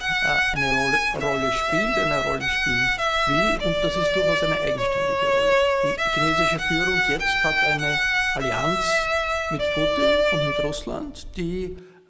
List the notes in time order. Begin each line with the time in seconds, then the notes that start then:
0.00 F#5
0.55 G#5
1.20 E5
2.39 F#5
2.97 E5
3.59 D5
4.77 C#5
5.97 E5
6.58 F#5
7.19 G5
7.78 F#5
8.40 E5
9.58 D5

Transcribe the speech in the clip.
eine Rolle, spielt, eine Rolle spielen will. Und das ist durchaus eine eigenständige Rolle. Die chinesische Führung jetzt hat eine Allianz mit Putin und mit Russland, die